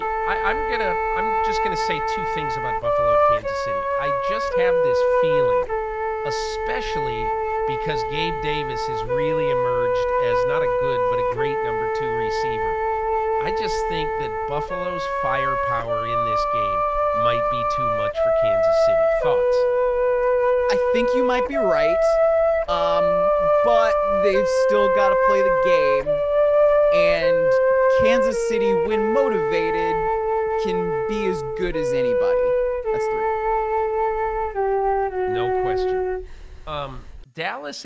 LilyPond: \new Staff \with { instrumentName = "flute" } { \time 4/4 \tempo 4 = 53 a'2~ a'8 d''8 cis''4 | b'4 a'2. | b'2 a'2~ | a'4 cis''4 d''2 |
e''4 b'2 e''4 | d''4. c''4. d''4 | c''4 ais'8 a'2~ a'8 | b'4 a'4. g'8 fis'4 | }